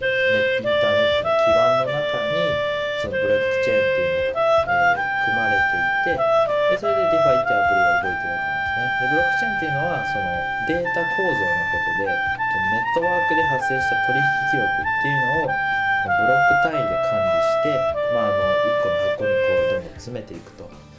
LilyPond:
\new Staff \with { instrumentName = "clarinet" } { \time 4/4 \tempo 4 = 97 c''4 d''4 e''4 d''4~ | d''4 c''2 e''8 f''8 | g''2 e''8 d''8 e''4 | f''4 g''2.~ |
g''4. a''2 g''8 | a''8. ais''16 a''4 g''2 | a''4 g''4 f''4 e''4~ | e''4 d''2 c''4 | }